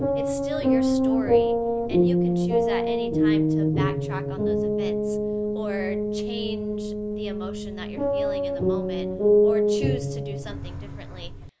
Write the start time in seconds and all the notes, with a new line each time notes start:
0.00 C#4
0.63 C4
1.27 A#3
1.92 F3
2.49 A#3
3.11 D#3
3.76 C#3
4.37 G#3
7.97 C#4
8.60 F#3
9.18 G#3
9.82 C#3